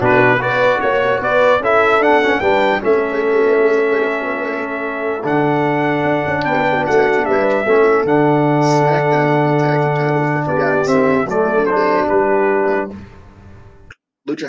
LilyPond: <<
  \new Staff \with { instrumentName = "trumpet" } { \time 4/4 \tempo 4 = 149 b'4 d''4 cis''4 d''4 | e''4 fis''4 g''4 e''4~ | e''1~ | e''4 fis''2. |
g''4 fis''4 e''2 | fis''1~ | fis''2 d''4 e''4 | d''4 c''4 b'2 | }
  \new Staff \with { instrumentName = "horn" } { \time 4/4 fis'4 b'4 cis''4 b'4 | a'2 b'4 a'4~ | a'1~ | a'1 |
b'4 fis'4 b'4 a'4~ | a'1~ | a'2 g'2 | a'2 g'2 | }
  \new Staff \with { instrumentName = "trombone" } { \time 4/4 d'4 fis'2. | e'4 d'8 cis'8 d'4 cis'4~ | cis'1~ | cis'4 d'2.~ |
d'2. cis'4 | d'1~ | d'2. c'4 | a4 d'2. | }
  \new Staff \with { instrumentName = "tuba" } { \time 4/4 b,4 b4 ais4 b4 | cis'4 d'4 g4 a4~ | a1~ | a4 d2 d'8 cis'8 |
b4 a4 g4 a4 | d1~ | d2 b4 c'4 | fis2 g2 | }
>>